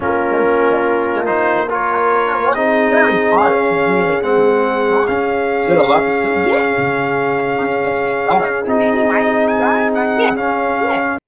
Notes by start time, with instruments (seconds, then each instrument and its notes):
0.00 tuba A#3, trombone C#4, horn F4, trumpet A#4
1.25 trombone D#4, trumpet C5
1.68 trombone F4, horn A#4, trumpet C#5
2.54 tuba C4, trombone D#4, horn G#4, trumpet D#5
3.37 trombone C#4, tuba C#4, trumpet F5
4.21 tuba G#3, trombone C4, trumpet F#5
5.07 trombone C#4, tuba C#4, trumpet F5
6.77 tuba C#3
7.60 tuba C#4
8.66 tuba C4, trombone D#4, trumpet D#5
9.47 trumpet G#5
9.94 trumpet F#5
10.34 tuba C#4, trombone C#4, trumpet F5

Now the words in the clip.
You know, don't be selfish. Don't do this. It's like, well, you know what? You're entitled to a really good life. You got to love yourself. Yeah, as much as That's the the next start. person anyway, right? Like yeah, yeah,